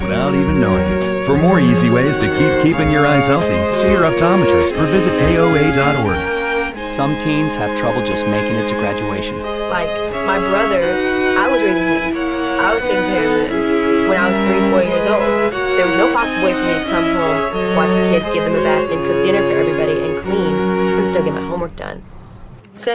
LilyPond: <<
  \new Staff \with { instrumentName = "violin" } { \time 4/4 \tempo 4 = 89 cis''2. fis''4 | f''4 dis''4 cis''4 dis''4 | f''4 g''4 gis''2~ | gis''2 dis''4 e''4 |
fis''4 gis''4 fis''2 | e''2 dis''8 e''8 fis''4 | gis''8 fis''8 e''4 dis''4. cis''8~ | cis''2 ais'2 | }
  \new Staff \with { instrumentName = "violin" } { \time 4/4 ais'2 cis''4. c''8 | cis''4 c''4 ais'4 gis'4~ | gis'4 ais'4 c''2~ | c''2. cis''4 |
b'2 cis''4 b'8 a'8 | gis'4 ais'4 b'4 cis''4 | dis''4. cis''4. c''4 | gis'2 fis'2 | }
  \new Staff \with { instrumentName = "viola" } { \time 4/4 fis'2 gis'4 fis'4 | gis'4. fis'8 f'4 dis'4 | cis'2 dis'2~ | dis'2 gis'2 |
fis'4 e'2 dis'4 | e'4 cis'4 gis'4 fis'8 e'8 | dis'4 e'8 gis'8 a'4 gis'8 fis'8 | f'2 cis'2 | }
  \new Staff \with { instrumentName = "cello" } { \time 4/4 fis2 f4 dis4 | cis4 gis4 ais4 c'4 | cis'4 ais4 gis2~ | gis2. cis'4 |
dis'4 e'4 ais4 b4 | cis'4 g4 gis4 ais4 | c'4 cis'4 fis4 gis4 | cis2 fis2 | }
>>